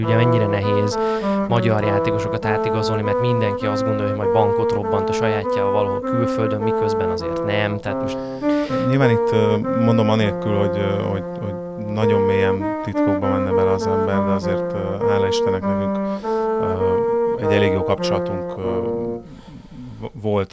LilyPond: \new Staff \with { instrumentName = "bassoon" } { \time 4/4 \tempo 4 = 100 e4 b8 a8 g8 fis8 e4 | a4 b4 c'4 ais4 | a4 b4 c'4 a4 | e4 c4 d'8 c'8 ais4 |
c'4 f2. | ais4 dis'8 d'8 c'8 ais8 a8 g8 | f4 ais4 g4 a4 | ais4 dis4 f4 ais,4 | }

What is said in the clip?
ugye mennyire nehéz magyar játékosokat átigazolni, mert mindenki azt gondolja, hogy majd bankot robbant a sajátjával valahol külföldön, miközben azért nem. Tehát most... Nyilván itt mondom anélkül, hogy, hogy, hogy nagyon mélyen titkokba menne bele az ember, de azért hála Istennek nekünk egy elég jó kapcsolatunk volt,